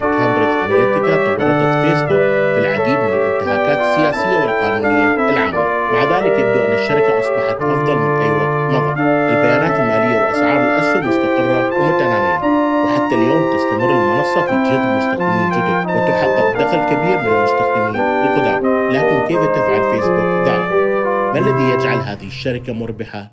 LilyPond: <<
  \new Staff \with { instrumentName = "trumpet" } { \time 4/4 \tempo 4 = 87 d''4. e''8 fis''4 e''4~ | e''4 g''4 a''8 g''8 f''8 e''8 | d''4 e''2 d''4~ | d''4 f''4 e''4 f''4 |
g''4 a''4 ais''2 | a''4 g''4 a''8 g''8 a''4 | f''2 g''4 dis''4 | c''4 d''2 c''4 | }
  \new Staff \with { instrumentName = "horn" } { \time 4/4 a'4 b'8 cis''8 d''2 | cis''4 d''4 a'2 | d''2 cis''4 a'4~ | a'4 d''4 e''4 d''4 |
c''2 d''4 c''4~ | c''2~ c''8 ais'8 c''4 | ais'4 c''4 g'2 | c''2 b'4 g'4 | }
  \new Staff \with { instrumentName = "trombone" } { \time 4/4 fis'4 g'4 a'4 b'4 | a'8 g'4 f'8 e'4 d'8 e'8 | f'4 ais'4 a'8 g'8 f'4~ | f'4 a'2. |
g'4 f'2 g'4 | f'4 e'4 f'4 dis'4 | d'4 f'4 d'4 c'8 d'8 | dis'4 gis'4 g'8 f'8 e'4 | }
  \new Staff \with { instrumentName = "tuba" } { \time 4/4 d'4 g4 d4 g4 | a4 b4 cis'4 d'8 c'8 | ais8 a8 g4 a4 d4~ | d4 d'4 cis'4 d'4 |
e'4 f'4 d'4 e'4 | f'4 c'4 f4. g16 a16 | ais4 a4 b4 c'8 ais8 | gis8 g8 f4 g4 c4 | }
>>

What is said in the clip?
كامبريدج أناليتيكا تورطت فيسبوك في العديد من الانتهاكات السياسية والقانونية العامة. مع ذلك يبدو أن الشركة أصبحت أفضل من أي وقت مضى. البيانات المالية وأسعار الأسهم مستقرة ومتنامية وحتى اليوم تستمر المنصة في جذب مستخدمين جدد وتحقق دخل كبير من المستخدمين القدامى لكن كيف تفعل فيسبوك ذلك؟ ما الذي يجعل هذه الشركة مربحة